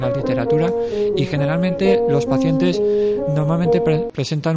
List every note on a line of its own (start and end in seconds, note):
0.00 0.22 C#4
0.23 0.45 C4
0.45 0.90 A#3
0.90 1.11 G#3
1.11 1.34 F#3
1.35 1.81 C#4
1.84 2.26 A#3
2.26 2.71 C4
2.72 3.16 G#3
3.16 3.62 C#4
3.64 4.10 A#3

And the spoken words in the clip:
la literatura y generalmente los pacientes normalmente pre- presentan